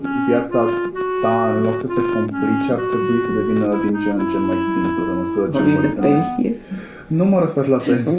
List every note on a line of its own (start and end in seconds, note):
0.00 0.46 C#4
0.48 0.91 F4
0.91 1.83 F#4
1.86 2.29 F4
2.29 2.74 C#4
2.74 3.66 F#4
3.69 3.91 E4
3.91 4.14 D#4
4.15 5.50 E4
5.50 5.96 D#4
5.96 6.41 B3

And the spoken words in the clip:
viața ta, în loc să se complice, ar trebui să devină din ce în ce mai simplă, pe măsură ce Vorbim de pensie? Nu mă refer la pensie.